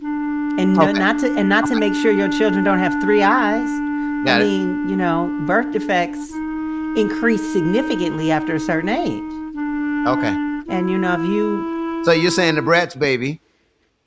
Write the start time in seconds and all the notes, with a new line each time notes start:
0.00 D4
6.29 D#4
9.53 D4
10.65 E4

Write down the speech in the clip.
and no, not to and not to make sure your children don't have three eyes. Got I it. mean, you know, birth defects increase significantly after a certain age, Okay, and you know, if you so you're saying the Brett's baby?